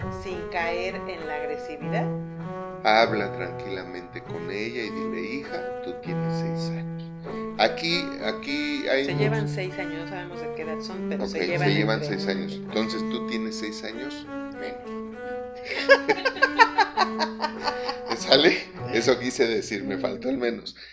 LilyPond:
\new Staff \with { instrumentName = "double bass" } { \time 4/4 \tempo 4 = 99 fis8 gis8 ais8 fis8 b4 e4 | fis4 b,2 gis4 | a4 b4 e2 | a8 b8 cis'8 a8 d'4 d4 |
d'4 ais8 a8 g4 d4 | g4 a2 d'8 cis'8 | b8 a8 b4 cis'4 d'4 | a4 b4 fis4 b,4 | }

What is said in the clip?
sin caer en la agresividad? Habla tranquilamente con ella y dile, hija, tú tienes seis años. Aquí, aquí hay... Se llevan seis años, no sabemos de qué edad son, pero se llevan... Se llevan seis años. Entonces tú tienes seis años menos. ¿Sale? Eso quise decir, me faltó el menos.